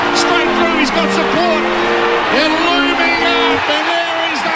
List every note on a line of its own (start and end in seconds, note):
0.00 0.44 A#3
0.00 0.45 D4
0.00 0.88 F4
0.00 0.45 A#4
0.44 0.89 A3
0.44 0.91 C4
0.44 0.90 C5
0.89 1.32 G3
0.89 1.34 G4
0.89 1.37 A#4
0.89 1.80 D#5
1.32 1.77 A3
1.32 2.25 F4
1.39 1.79 C5
1.79 2.25 A#3
1.79 2.22 A#4
1.79 2.24 D5
2.22 2.70 C4
2.22 2.67 D#4
2.22 3.12 G#4
2.22 2.66 D#5
2.66 2.89 C#4
2.66 3.16 C#4
2.66 3.34 F5
2.94 3.16 C4
3.16 3.59 A#3
3.16 3.59 C#4
3.16 3.59 A#4
3.41 3.59 F#5